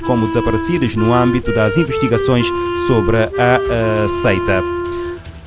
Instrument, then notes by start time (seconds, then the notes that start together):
clarinet
0.01 E4
0.94 F4
1.43 A#4
1.88 A4
2.11 G4
2.36 F4
3.29 G4
3.78 F4